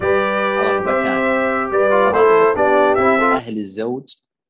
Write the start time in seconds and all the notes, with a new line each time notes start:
0.00 G3 G4 B4 D5
0.83 C4 C5 E5
1.70 G3 B4 D5
1.90 F4
2.11 A3 E4 A4 C5
2.54 B3 D4 G4 D5
2.94 C4 E4 E5
3.19 F4 A4